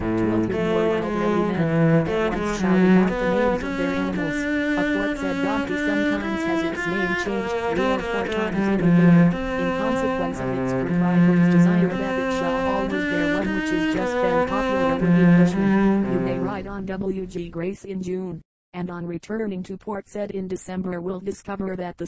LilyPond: \new Staff \with { instrumentName = "cello" } { \time 4/4 \tempo 4 = 116 a,4 a4 gis4 e4 | a8 gis8 fis4 b4 cis'4 | d'2 cis'4 d'4 | e'4 f'4 ais4 c'8 ais8 |
a8 g8 f4 c'2 | c4 f2 c'4~ | c'4 d'4 dis'4 b4 | c'4 f4 g4 c4 | }